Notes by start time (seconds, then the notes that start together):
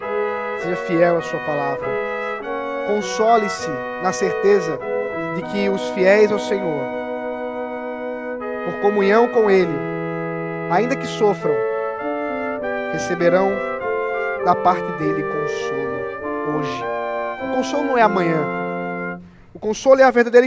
0.00 G#3 G#4 B4 E5
0.59 A#3 F#4 C#5
1.18 B3 B4 D#5
1.81 G#3 G#4 E5
2.40 A#3 C#4 C#5 F#5
2.98 F#3 F#4 B4
3.27 A#4 E5
3.58 B3 B4 D#5
4.18 A3
4.79 G#3 B3 E5
5.11 E3 E4
5.40 B3 D#4 F#5
8.39 G#4 D#5
9.00 A4
9.31 F#4
9.58 E3 G#4 E5
11.40 A3 A4 C#5
11.96 D4 D5 F5
12.28 C4
12.59 B3 G4 G5
13.17 C4 C5 E5
13.51 B3
13.80 A3 F4 F5
14.13 G4
14.36 G3 D5
14.42 A4
14.68 F3
14.99 G3 G4 A#4
15.31 A3
15.60 A#3
15.90 C#4
16.18 D4 F4 A4
16.51 C4
16.77 A#3 D5 G5
17.38 C4 E4 C5
17.71 A#4
17.99 F3 C4 A4 F5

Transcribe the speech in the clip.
seja fiel à Sua palavra. Console-se na certeza de que os fiéis ao Senhor, por comunhão com Ele, ainda que sofram, receberão da parte dele consolo hoje. O consolo não é amanhã. O consolo é a verdadeira